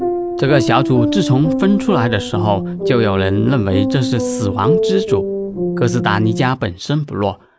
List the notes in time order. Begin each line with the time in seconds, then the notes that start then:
0.00 F4
0.47 E4
0.94 D4
1.43 C4
1.86 B3
2.32 F3
2.79 G3
3.70 C4
4.15 B3
4.62 A3
5.07 G3
5.56 F3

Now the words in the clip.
这个小组自从分出来的时候，就有人认为这是死亡之组。哥斯达黎加本身不弱，